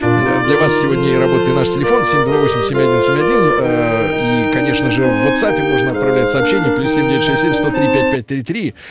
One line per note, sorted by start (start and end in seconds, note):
0.00 0.20 A#2
0.00 0.21 D4
0.00 0.46 F4
0.00 0.90 D5
0.20 0.43 C3
0.20 0.42 D#4
0.42 0.66 D3
0.42 2.24 F4
0.42 0.91 A#4
0.66 0.88 D#3
0.90 1.81 F3
0.90 1.81 A4
0.90 1.81 C5
1.81 2.27 A#3
1.81 2.72 A#4
1.81 2.26 D5
2.26 2.50 A3
2.26 2.71 G4
2.26 2.71 D#5
2.50 2.72 G3
2.71 3.18 A3
2.71 3.62 F4
2.71 3.19 C5
2.71 3.19 F5
3.18 3.61 A#3
3.18 4.99 A#4
3.18 3.63 D5
3.61 4.07 D#3
3.61 6.36 D#4
3.61 4.99 G5
4.11 4.55 D#4
4.55 5.00 D4
4.99 5.45 C4
4.99 5.44 C5
4.99 5.46 G#5
5.45 5.91 A#3
5.45 5.92 G4
5.45 5.92 G5
5.92 6.36 G#3
5.92 6.36 C5
5.92 6.83 F5
6.36 6.80 A#3
6.36 6.81 D4
6.36 7.72 A#4
6.80 7.25 D#3
6.80 8.16 D#4
6.80 7.73 G5
7.26 7.49 D#4
7.51 7.71 D4
7.71 8.16 C4
7.71 8.16 C5
7.71 8.16 A5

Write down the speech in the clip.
Для вас сегодня и работает наш телефон 728-7171, э, и, конечно же, в WhatsApp можно отправлять сообщение, плюс 7967 103 5533.